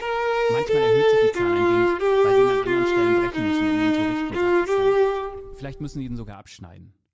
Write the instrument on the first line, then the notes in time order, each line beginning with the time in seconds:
violin
0.00 A#4
0.67 A4
1.35 F4
1.99 G4
2.66 F4
3.32 D#4
4.34 F4
4.67 G4